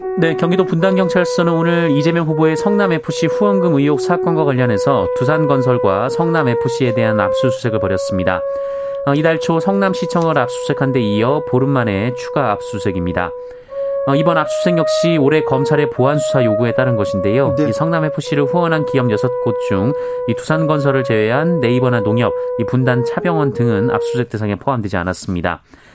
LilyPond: \new Staff \with { instrumentName = "horn" } { \time 4/4 \tempo 4 = 79 fis'4 b'2 ais'4 | b'4 fis'4 b'2 | ais'4 c''4 cis''2 | b'1~ |
b'2 cis''4 dis''4 | ais'4 dis''4 cis''2 | b'2. cis''4 | b'2 ais'8 gis'8 ais'4 | }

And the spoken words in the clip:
네, 경기도 분당경찰서는 오늘 이재명 후보의 성남FC 후원금 의혹 사건과 관련해서 두산건설과 성남FC에 대한 압수수색을 벌였습니다. 어, 이달 초 성남시청을 압수수색한 데 이어 보름 만에 추가 압수수색입니다. 어, 이번 압수수색 역시 올해 검찰의 보안 수사 요구에 따른 것인데요. 네. 이 성남 FC를 후원한 기업 6곳 중 이 두산건설을 제외한 네이버나 농협, 이 분단 차병원 등은 압수수색 대상에 포함되지 않았습니다.